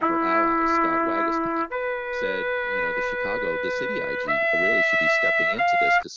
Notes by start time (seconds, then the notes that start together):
0.01 E4
1.70 B4
4.27 E5
5.58 F5